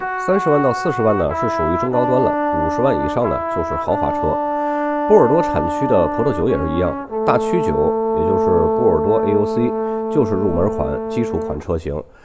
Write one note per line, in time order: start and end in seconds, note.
0.00 1.27 F#4
1.29 1.91 E4
1.91 3.20 D4
3.23 3.87 E4
3.88 6.45 D4
6.45 7.08 C#4
7.08 11.59 A3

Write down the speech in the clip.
三十万到四十万呢是属于中高端了，五十万以上呢就是豪华车。波尔多产区的葡萄酒也是一样，大曲酒也就是波尔多 AOC 就是入门款、基础款车型，